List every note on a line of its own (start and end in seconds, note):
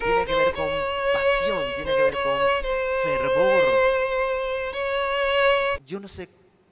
0.00 0.26 A#4
0.26 0.53 C5
0.55 1.85 C#5
1.85 2.11 C5
2.12 2.62 C#5
2.62 4.72 C5
4.72 5.78 C#5